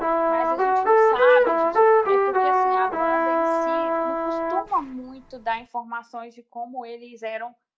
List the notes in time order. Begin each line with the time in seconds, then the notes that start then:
0.00 E4
0.58 F#4
0.86 A4
1.18 B4
1.46 E4
1.75 A4
2.05 G4
2.34 F#4
2.92 E4